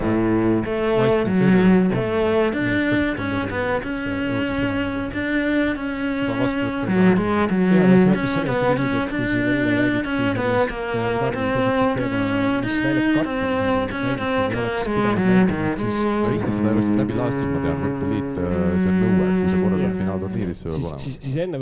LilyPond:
\new Staff \with { instrumentName = "cello" } { \time 4/4 \tempo 4 = 94 a,4 a4 fis4 a4 | d'4 cis'8 b8 cis'2 | d'4 cis'4.~ cis'16 fis8 gis8 fis16~ | fis8. cis'8 b8 cis'8 d'4. cis'16~ |
cis'16 b8 ais4 c'4 cis'4 dis'16~ | dis'8. c'4 cis'8 c'8 ais8 gis8 fis16~ | fis16 dis8 gis4 gis,4 cis4~ cis16~ | cis4 fis2. | }